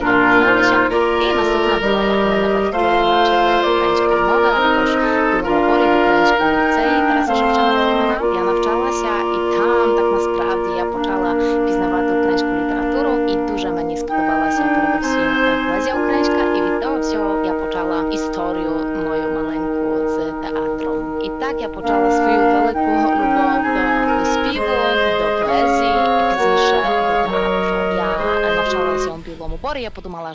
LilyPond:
<<
  \new Staff \with { instrumentName = "flute" } { \time 4/4 \tempo 4 = 66 ais'8 c''8 d''4 dis''4 f''4 | d''4 dis''4 f''4 g''4 | f''8 dis''8 d''2. | f''2.~ f''8 g''8~ |
g''8 gis''2 g''4.~ | g''1 | f''4 g''4 gis''4 dis''4 | f''4 fis''8 f''8 dis''2 | }
  \new Staff \with { instrumentName = "oboe" } { \time 4/4 f'4 ais'2 c''4~ | c''8 ais'4 a'8 ais'2 | c''4 ais'2.~ | ais'1~ |
ais'8 c''4 ais'2~ ais'8~ | ais'1~ | ais'2 gis'8 ais'8 c''4 | cis''2. c''4 | }
  \new Staff \with { instrumentName = "clarinet" } { \time 4/4 d'8 dis'8 f'4 g'4 f'4~ | f'4 dis'4 f'4 dis'8 d'8 | c'4 f'2. | d'2.~ d'8 dis'8~ |
dis'4. f'4 dis'4.~ | dis'1 | d'4 dis'2 gis'4~ | gis'4 fis'8 gis'8 ais'4 gis'8 fis'8 | }
  \new Staff \with { instrumentName = "bassoon" } { \time 4/4 ais,4 ais8 a8 g4 a4 | ais4 c'4 d'4 dis'4 | a4 ais2.~ | ais2.~ ais8 dis'8 |
d'8 c'4 d'4 dis'4.~ | dis'8 dis2.~ dis8 | ais4 dis'8 cis'8 c'4 gis4 | cis'8 c'8 ais8 gis8 fis4 gis4 | }
>>